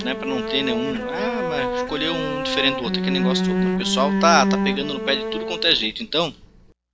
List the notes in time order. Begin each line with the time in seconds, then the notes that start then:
0.00 A3
0.97 B3
1.87 C4
2.85 F#3
3.81 G3
4.77 A3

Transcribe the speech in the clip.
né? Pra não ter nenhum. Ah, mas escolher um diferente do outro, aquele negócio todo. Né? O pessoal tá, tá pegando no pé de tudo quanto é jeito. Então,